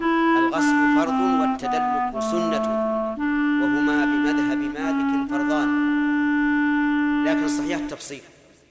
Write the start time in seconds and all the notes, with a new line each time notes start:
0.00 E4
0.53 D4
1.04 C4
1.60 B3
2.12 A3
3.16 D4
4.75 C#4
5.27 D4